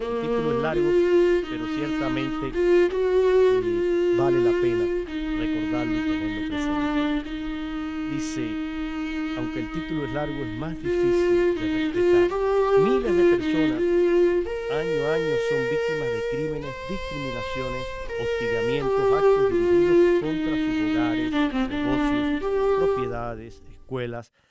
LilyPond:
\new Staff \with { instrumentName = "viola" } { \time 4/4 \tempo 4 = 83 ais4 f'4 dis'4. f'8 | fis'4 f'2 dis'4~ | dis'4 d'4 dis'2~ | dis'2. f'4 |
dis'8 f'8 g'4 f'8 dis'8 f'4 | ais'2. c''4~ | c''4 ais'4 g'4 f'4 | dis'4. d'16 c'16 d'4 g'4 | }